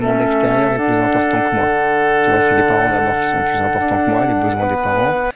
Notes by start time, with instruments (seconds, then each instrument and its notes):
0.00 bassoon A3, clarinet C#4, oboe A4, flute E5
0.75 clarinet D4, bassoon D4, flute F#5
1.53 bassoon D3
3.78 bassoon D4
4.58 bassoon B3, oboe B4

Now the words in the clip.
monde extérieur est plus important que moi. Tu vois, c'est les parents d'abord qui sont plus importants que moi, les besoins des parents.